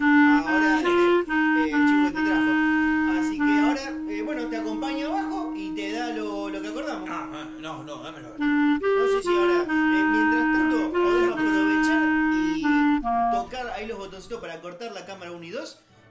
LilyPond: \new Staff \with { instrumentName = "clarinet" } { \time 4/4 \tempo 4 = 143 d'4 dis'4 f'4 dis'4 | d'4 dis'2. | d'4 dis'2.~ | dis'1~ |
dis'1 | d'4 g'4 f'4 dis'4~ | dis'2 f'4 dis'4~ | dis'2 d'4 ais4 | }